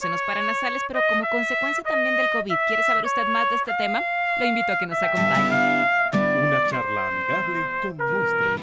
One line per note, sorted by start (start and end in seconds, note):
0.00 0.92 C#5
0.93 1.22 D#5
1.22 1.83 E5
1.85 2.46 D#5
2.49 3.04 E5
3.04 3.65 C#5
3.67 4.90 F5
4.90 5.50 E5
5.50 6.11 F5
6.12 6.72 D5
6.72 7.94 C5
7.98 8.57 A#4